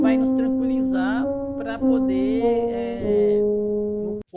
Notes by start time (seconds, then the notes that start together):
0.00 C4
1.20 C#4
1.81 C4
2.39 A#3
3.02 G#3